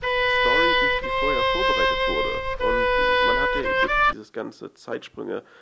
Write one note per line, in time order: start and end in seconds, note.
0.02 1.01 B4
1.01 2.57 C5
2.59 3.63 B4
3.63 3.87 C5
3.87 4.12 D5